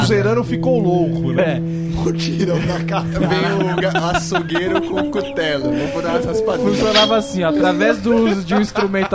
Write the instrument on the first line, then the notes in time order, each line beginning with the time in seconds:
tuba
0.00 B2
0.45 E3
4.65 E4
4.93 D4
5.12 C#4
5.61 D4
5.84 C#4
6.07 B3
6.30 A3
6.55 B3
7.01 C#4
7.47 D4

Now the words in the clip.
suzerano ficou louco, né? É. Mutirão da cata. Vem o açougueiro com o cutelo. Vamos dar essas padinhas. Funcionava assim, ó, através do uso de um instrumento